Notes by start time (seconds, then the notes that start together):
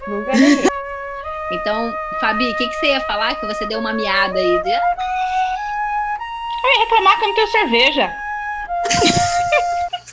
0.00 C#5
1.23 D#5
3.72 C#5
4.31 D#5
4.63 F5
4.95 F#5
5.56 G#5
6.18 A#5
8.04 G#5
8.67 F5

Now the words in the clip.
Nunca neguei. Então, Fabi, o que, que você ia falar? Que você deu uma miada aí de. Eu ia reclamar que eu não tenho cerveja.